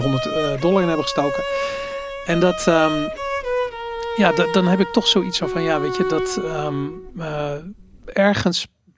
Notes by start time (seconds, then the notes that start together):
0.00 D#5
0.59 C#5
2.28 D#5
3.16 C#5
3.43 B4
3.70 A#4
5.39 F#4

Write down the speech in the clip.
100 eh, dollar in hebben gestoken. En dat, ehm, ja, da- dan heb ik toch zoiets van, ja, weet je, dat ehm, eh, ergens